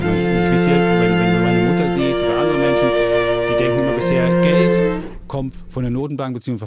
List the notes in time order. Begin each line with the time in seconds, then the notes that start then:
0.00 F3 F4 A4 F5
1.98 A#3 A#4 D5
2.99 A#2
3.99 F3 C5
4.50 A4
4.76 D#4